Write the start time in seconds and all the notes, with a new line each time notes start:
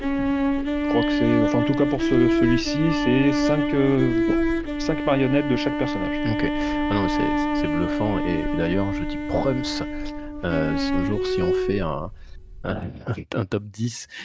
0.00 C#4
0.65 D4
1.98 E4
2.65 D4
3.97 E4
4.65 D4
10.48 C#4
11.13 F#4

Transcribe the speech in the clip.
je crois que c'est, enfin en tout cas pour celui-ci, c'est 5 cinq marionnettes de chaque personnage. Ok. Ah non, c'est bluffant. Et, d'ailleurs, je dis Prums. Euh, un jour, si on fait un, un, top 10